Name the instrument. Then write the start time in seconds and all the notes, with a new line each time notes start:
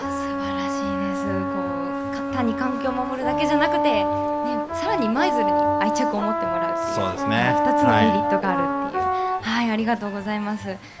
trombone
0.00 C#4
3.20 D4
4.68 E4
5.16 D4
6.20 E4
7.16 C#4
7.44 D4
8.44 C#4
8.93 F#4